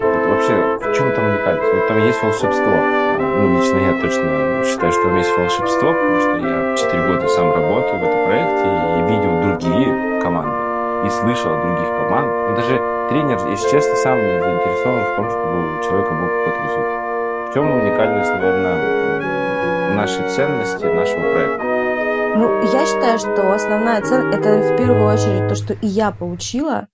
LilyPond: <<
  \new Staff \with { instrumentName = "trumpet" } { \time 4/4 \tempo 4 = 75 a'4 b'4 c''4 d''4 | e''2 c''4 d''4 | e''4 f''2. | dis''4 d''2.~ |
d''4 c''4 f''4 d''4~ | d''2 dis''8 f''8 fis''4 | gis''4 fis''4 e''4 dis''4 | cis''4 b'4 ais'8 gis'4. | }
  \new Staff \with { instrumentName = "horn" } { \time 4/4 e'4 b'4. a'8 g'4~ | g'4 c''4 a'4 b'4 | c''2 ais'8 g'8 gis'4 | g'8 a'8 ais'2.~ |
ais'4 c''2 ais'4~ | ais'2 gis'4 ais'4 | b'4 ais'4 gis'4 fis'8 gis'8 | ais'4 gis'4 g'4 dis'4 | }
  \new Staff \with { instrumentName = "trombone" } { \time 4/4 c'4 e'2 d'4 | c'4 g'4 f'2 | g'4 f'8 dis'8 d'2 | dis'4 f'2.~ |
f'1~ | f'2 dis'4 cis'4~ | cis'2 b8 cis'8 dis'4~ | dis'2 cis'8 b4. | }
  \new Staff \with { instrumentName = "tuba" } { \time 4/4 a4 gis4 a4 b4 | c'2 f'4 e'8 d'8 | c'8 ais16 c'16 a4 ais4 b4 | c'4 ais2.~ |
ais4 a2 ais4~ | ais2 b4 ais8 gis8 | fis8 f8 fis4 gis8 ais8 b4 | g4 gis4 dis4 gis,4 | }
>>